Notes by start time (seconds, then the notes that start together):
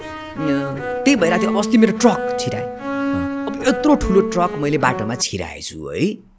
0.00 D#4
0.36 C#4
0.78 B3
1.20 A3
1.98 B3
2.79 C#4
3.63 B3
4.01 A3
4.41 G#3
4.84 F#3